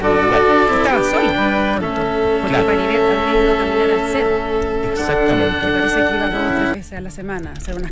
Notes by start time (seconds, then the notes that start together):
0.00 D3 F#4 A4 D5
0.47 D4
0.67 C4 E4
0.88 B3 D4 G4 G5
1.12 A4
1.36 G3 B4
1.80 A3 C#4 A4 E5
4.96 D3 D4 F#5
5.86 D4
6.31 C#4 E4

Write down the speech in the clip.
en el lugar. Estaba sola, contó. Porque Claro. Paribet había ido a caminar al cerro. que- Exactamente. Que, que parece que iba dos o tres veces a la semana a hacer unas